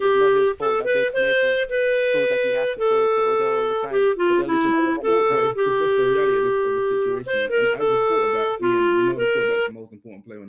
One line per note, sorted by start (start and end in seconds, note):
0.00 0.55 G4
0.59 0.84 A4
0.84 1.12 B4
1.13 1.68 C5
1.69 2.78 B4
2.78 3.89 A4
3.90 4.16 G4
4.16 4.44 F4
4.44 5.00 E4
5.00 5.55 A4
5.55 7.21 G4
7.26 7.49 C5
7.49 7.77 A#4
7.77 8.59 A4
8.59 9.15 F4
9.15 9.71 A#4